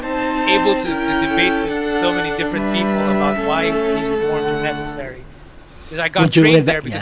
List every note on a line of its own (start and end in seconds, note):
0.00 0.86 C4
0.00 0.83 D#4
0.00 0.85 C5
0.00 0.85 A5
0.84 1.68 C#4
0.84 1.67 E4
0.84 1.26 A#4
0.84 1.68 G5
1.28 2.53 A4
1.68 2.51 D4
1.68 3.34 D4
1.68 2.51 F#5
2.52 3.35 G3
2.52 3.36 B4
2.52 4.19 E5
3.34 4.19 A3
3.34 4.17 C#4
3.34 5.03 A4
4.19 5.05 D3
4.19 5.02 A3
4.19 5.02 F#5